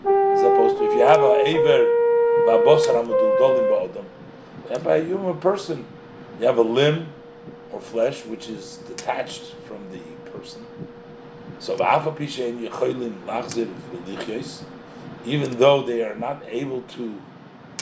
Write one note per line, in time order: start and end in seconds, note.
0.04 0.76 G4
0.76 1.52 G#4
1.53 3.07 A#4
3.09 3.85 C5
3.85 16.91 A#4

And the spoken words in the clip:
As opposed to if you have a aver va'bosar amadul dolim ba'odam, by a human person, you have a limb or flesh which is detached from the person. So even though they are not able to